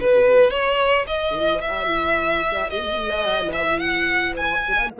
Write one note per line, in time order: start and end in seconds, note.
0.00 0.51 B4
0.51 1.05 C#5
1.07 1.61 D#5
1.61 2.70 E5
2.70 3.51 D#5
3.52 3.79 E5
3.79 4.33 F#5
4.36 4.90 G#5